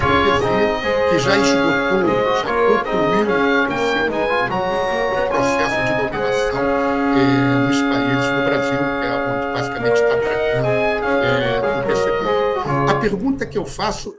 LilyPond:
<<
  \new Staff \with { instrumentName = "oboe" } { \time 4/4 \tempo 4 = 147 cis''4 dis''2 f''4~ | f''4 dis''4 cis''4 dis''4 | f''4 g''4 gis''4 ais''4~ | ais''4 gis''2 fis''4 |
f''1~ | f''1~ | f''4 fis''4 gis''4 f''4 | fis''8 f''8 dis''2 cis''4 | }
  \new Staff \with { instrumentName = "horn" } { \time 4/4 gis'2 c''4 cis''4~ | cis''4 c''4 ais'4 gis'4~ | gis'4 ais'4 b'4 cis''4~ | cis''2 dis''4 c''4 |
cis''1~ | cis''1 | d''4 dis''2 cis''4~ | cis''2 c''4 gis'4 | }
  \new Staff \with { instrumentName = "trombone" } { \time 4/4 f'4 dis'4 gis'2~ | gis'4. fis'8 f'4 dis'4 | cis'2 dis'8 f'8 fis'4~ | fis'4 f'4 dis'4 gis'4~ |
gis'1~ | gis'1 | ais'2 gis'2 | fis'8 gis'8 ais'4 gis'8. fis'16 f'4 | }
  \new Staff \with { instrumentName = "double bass" } { \time 4/4 cis'4 c'4 gis4 cis'4~ | cis'4 gis4 ais4 c'4 | cis'4 ais4 gis4 fis8 gis8 | ais8 b8 cis'4 c'4 gis4 |
cis'1~ | cis'1 | ais4 dis'4 c'4 cis'8 c'8 | ais8 gis8 fis4 gis4 cis4 | }
>>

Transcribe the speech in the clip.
burguesia, que já esgotou, já concluiu o seu o, o processo de dominação é, nos países, no Brasil, que é onde basicamente está tratando é, o PCB. A pergunta que eu faço